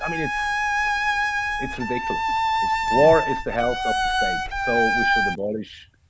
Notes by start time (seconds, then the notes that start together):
0.00 G#5
1.80 A5
3.58 F#5
4.50 G5